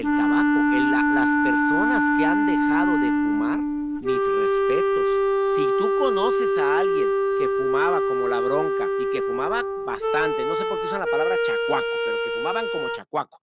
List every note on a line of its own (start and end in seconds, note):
0.00 4.00 D4
4.02 10.00 G4
10.00 11.00 A4
11.02 12.99 A#4